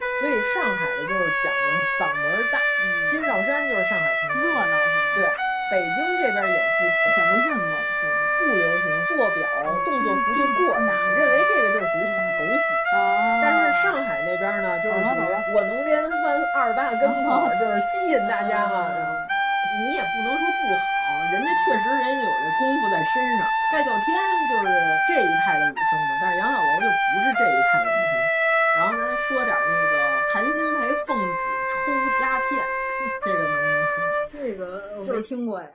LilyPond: \new Staff \with { instrumentName = "trumpet" } { \time 4/4 \tempo 4 = 56 b'4 cis''4 d''4 e''4 | d''4 fis''4 e''4 d''4~ | d''4 cis''4 d''4 e''4 | f''4 e''2 f''4~ |
f''2 g''2 | a''2. g''4 | a''4 g''8 f''8 e''4 d''4~ | d''4 c''2 d''4 | }